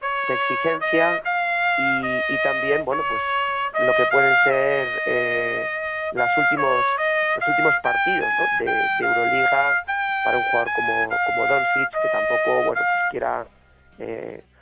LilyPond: \new Staff \with { instrumentName = "trumpet" } { \time 4/4 \tempo 4 = 146 cis''2 dis''4 f''4~ | f''4 dis''2 cis''4~ | cis''4 dis''4 f''4 dis''4~ | dis''2. f''4 |
cis''4 dis''4 f''4 g''4 | gis''4 g''4 f''2 | g''2 gis''4 f''4~ | f''4 dis''2 f''4 | }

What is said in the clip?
exigencia. Y, también, bueno, pues lo que pueden ser eh, las últimos, los últimos partidos de, Euroliga para un jugador como, como Doncic, que tampoco, bueno, pues quiera eh,